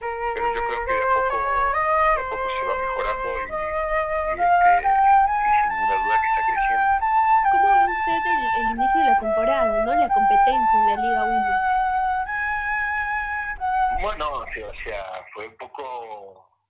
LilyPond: \new Staff \with { instrumentName = "flute" } { \time 4/4 \tempo 4 = 137 ais'2 c''4 cis''4 | dis''4 c''2. | dis''2 f''4 g''4 | gis''4 a''2 g''4 |
a''4 g''4 a''2 | g''4 e''4. f''8 g''4 | a''4 fis''2. | gis''2. fis''4 | }